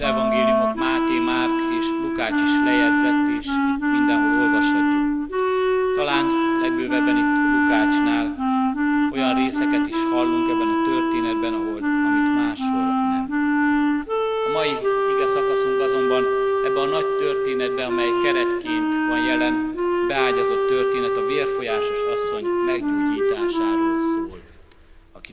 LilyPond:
\new Staff \with { instrumentName = "clarinet" } { \time 4/4 \tempo 4 = 79 a4 e'2 d'4~ | d'8 cis'8 d'2 fis'4 | e'4 d'2 c'8 d'8 | c'8 d'8 e'2~ e'8 d'8~ |
d'8 c'4 d'4 a'4 g'8~ | g'2.~ g'8 f'8~ | f'8 dis'4. f'8 g'4.~ | g'8 gis'4 f'8 d'8 g'16 f'16 e'4 | }